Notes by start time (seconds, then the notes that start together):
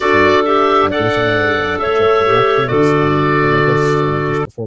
0.00 D4 F#4 A4 D5
0.45 G4 E5
0.90 A4 D5 F#5
1.78 A3 C#5 E5
2.26 G4
2.65 D3 F#4 A4 D5